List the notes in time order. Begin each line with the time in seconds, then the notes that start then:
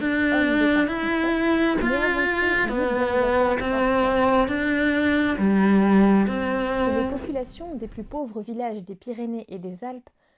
0.00 D4
0.87 E4
1.81 F4
2.69 B3
3.59 C4
4.47 D4
5.38 G3
6.27 C4